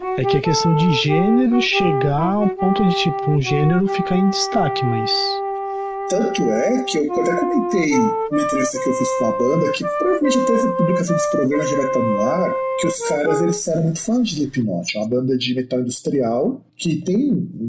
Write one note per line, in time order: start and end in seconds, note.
0.00 0.21 F#4
0.21 0.42 G4
0.42 1.05 A4
1.05 1.47 G4
1.47 1.69 F#4
1.70 2.12 G4
2.14 2.35 E4
2.35 2.54 F#4
2.54 3.39 G4
3.40 3.82 F#4
3.83 7.02 G4
7.04 7.88 F4
7.88 8.29 A4
8.29 8.72 D5
8.73 9.79 C5
9.80 10.21 D5
10.21 11.05 C5
11.05 11.48 D5
11.50 12.98 C5
12.98 13.19 A#4
13.21 13.63 G#4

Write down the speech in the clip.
É que a questão de gênero chegar ao ponto de, tipo, um gênero ficar em destaque, mas tanto é que eu até comentei uma entrevista que eu fiz com a banda, que provavelmente até a publicação desse programa já vai estar no ar, que os caras eles eram muito fãs de Slipknot, é uma banda de metal industrial que tem